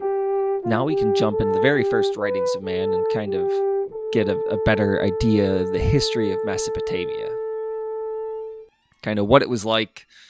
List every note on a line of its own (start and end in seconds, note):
0.00 0.63 G4
0.63 0.85 F4
0.87 1.29 G4
1.29 1.73 A4
1.73 2.16 G4
2.18 2.61 B4
2.62 3.23 A4
3.23 3.88 G4
3.91 8.69 A4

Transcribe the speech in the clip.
Now we can jump into the very first writings of man and kind of get a, a better idea of the history of Mesopotamia. Kind of what it was like,